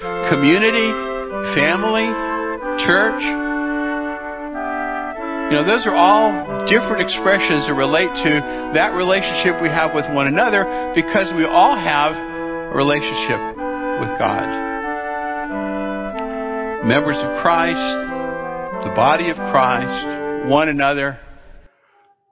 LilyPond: <<
  \new Staff \with { instrumentName = "flute" } { \time 4/4 \tempo 4 = 93 f''4 e''4 d''4 c''4 | b'4 a'2 e''4~ | e''4 fis''4 e''4 fis''4~ | fis''2 e''2 |
fis''4 gis''2. | a''4 g''2 fis''4 | e''2 d''4 e''8 d''8 | c''2 b'4 a'4 | }
  \new Staff \with { instrumentName = "oboe" } { \time 4/4 c''2 b'4 a'4 | g'4 fis'2 g'4 | a'2 b'4 cis''4 | b'4. a'8 gis'2 |
b'1 | cis''4 b'4 a'2 | b'4 a'4. g'4.~ | g'4 a'4 g'2 | }
  \new Staff \with { instrumentName = "clarinet" } { \time 4/4 a'4 g'4. f'8 e'4 | d'2. b4 | e'4 d'4 g'8 fis'8 e'4~ | e'8 cis'8 dis'4 b2 |
dis'4 e'2.~ | e'4 d'4 e'4 d'4~ | d'4 c'4 d'4 c'4~ | c'8 b8 a4 b8 c'8 d'4 | }
  \new Staff \with { instrumentName = "bassoon" } { \time 4/4 f4 c'4 g4 a4 | b8 c'8 d'2. | cis'4 d'4 g4 a4 | b4 b,4 e2 |
b4 e'2 e4 | a4 b4 cis'4 d'4 | g4 a4 b4 c'4 | e4 fis4 g4 d4 | }
>>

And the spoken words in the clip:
community, family, church. You know, those are all different expressions that relate to that relationship we have with one another because we all have a relationship with God. Members of Christ, the body of Christ, one another.